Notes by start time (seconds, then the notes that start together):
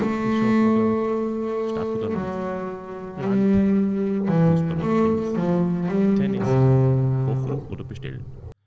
0.00 A3
2.14 F#3
3.21 G3
4.28 E3
4.82 A3
5.35 F3
5.88 G3
6.42 C3